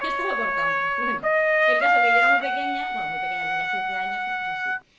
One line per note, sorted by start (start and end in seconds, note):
0.00 1.20 C#5
1.22 1.80 D#5
1.80 2.40 F5
2.41 4.81 F#5